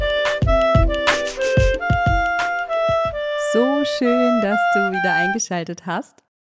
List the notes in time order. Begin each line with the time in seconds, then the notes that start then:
0.00 D5
0.46 E5
0.87 D5
1.36 C5
1.79 F5
2.68 E5
3.12 D5
4.03 E5
4.48 F5
4.92 G5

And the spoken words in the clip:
So schön, dass du wieder eingeschaltet hast.